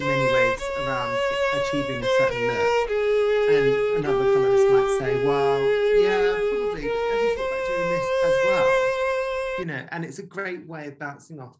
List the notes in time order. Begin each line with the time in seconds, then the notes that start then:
0.00 C5
0.58 C#5
2.02 C5
2.29 A#4
2.87 G#4
4.05 G4
5.03 G#4
6.82 A#4
7.36 C5